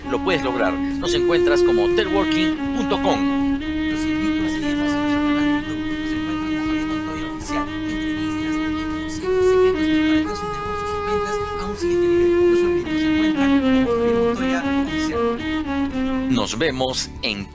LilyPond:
\new Staff \with { instrumentName = "viola" } { \time 4/4 \tempo 4 = 117 cis'2 f'2 | dis'4 cis'2 dis'4~ | dis'4 d'2 dis'4~ | dis'2~ dis'8 d'8 dis'4~ |
dis'2 fis'4 dis'4 | gis'2. f'4~ | f'4 dis'4 cis'8 c'8 ais4 | c'8 cis'8 dis'8 ais8 dis'8 cis'8 c'4 | }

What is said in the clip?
lo puedes lograr. Nos encuentras como telworking.com. Los invito a seguirnos en nuestro canal de YouTube. Nos encuentran como Javier Montoya Oficial secretos para llevar sus negocios, sus ventas a un siguiente nivel. No se olviden, nos encuentran como Javier Montoya Oficial. Nos vemos en